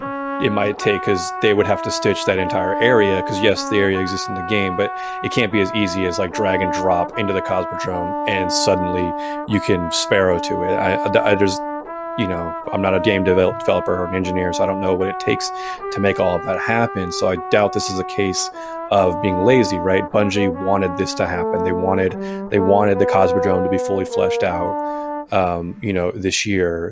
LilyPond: \new Staff \with { instrumentName = "trombone" } { \time 4/4 \tempo 4 = 76 cis'4 fis'4 e'4 d'4~ | d'8 cis'8 fis'2 e'4 | d'4 e'4 d'2 | e'4 d'2 e'4 |
dis'4 e'4 d'4 fis'4 | g'2 fis'4. e'8 | d'4. cis'16 b16 cis'4 a4 | g8 a8 b4. ais8 d'4 | }